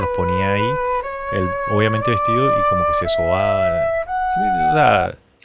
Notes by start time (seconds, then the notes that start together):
0.00 B4
1.02 C#5
2.01 D5
3.03 E5
4.05 F#5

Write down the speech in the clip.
los ponía ahí, él obviamente vestido y como que se sobaba. ¿Sí me- o sea,